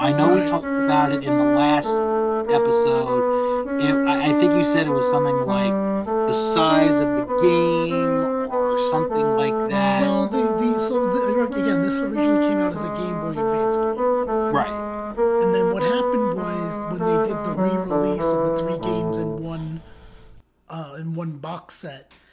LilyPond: \new Staff \with { instrumentName = "bassoon" } { \time 4/4 \tempo 4 = 99 d'4 cis'4 d'4 a4 | ais4 b4 cis'4 d'4 | b4 g4 a4 d'4 | b4 c'4 b4 a4 |
g4 a4 b4 cis'4 | d'4 gis4 a4 b8 a8 | gis4 ais4 b4 gis4 | a8 gis8 fis8 d8 e4 a,4 | }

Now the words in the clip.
I know we talked about it in the last episode. It, I, I think you said it was something like the size of the game or something like that. Well, the the so the, again, this originally came out as a Game Boy Advance game. right. And then what happened was when they did the re-release of the three games in one uh, in one box set,